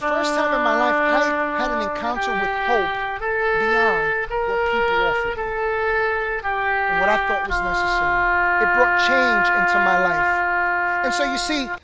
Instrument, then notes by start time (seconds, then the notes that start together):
oboe
0.00 D4
2.14 G4
3.19 A4
4.30 A#4
5.36 A4
6.42 G4
7.49 F4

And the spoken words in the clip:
first time in my life, I had an encounter with hope beyond what people offered me and what I thought was necessary. It brought change into my life. And so you see,